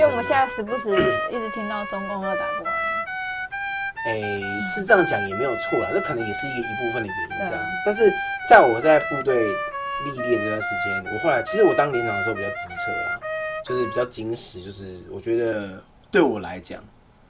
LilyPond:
\new Staff \with { instrumentName = "trumpet" } { \time 4/4 \tempo 4 = 136 b'4. cis''8 dis''4 cis''4~ | cis''4 d''4 e''4 fis''4 | g''4 a''8 g''8 fis''4 g''4 | e''2 fis''4 g''4 |
a''8 g''8 fis''4 g''4 fis''4 | e''4 d''4 cis''4 dis''4 | f''4 fis''4 dis''4 f''4 | dis''8 f''16 fis''16 f''4 dis''4 cis''4 | }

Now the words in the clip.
因为我们现在时不时一直听到中共要打过来。哎、是这样讲也没有错啦，这可能也是一个一部分的原因这样子。但是在我在部队历练这段时间，我后来其实我当连长的时候比较机车啦，就是比较矜持，就是我觉得对我来讲，